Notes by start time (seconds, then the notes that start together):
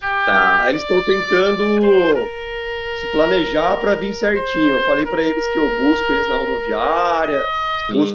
0.01 G4
0.72 D5
1.81 C5
2.15 A#4
4.34 C5
5.04 A#4
7.22 D#5